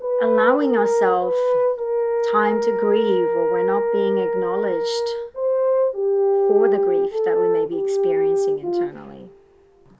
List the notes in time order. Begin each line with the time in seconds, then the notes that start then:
0.00 B4
0.59 A#4
1.19 B4
1.77 A#4
5.34 C5
5.93 G4
7.11 A4
7.71 G4
8.62 F4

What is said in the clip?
allowing ourselves time to grieve, or we're not being acknowledged for the grief that we may be experiencing internally.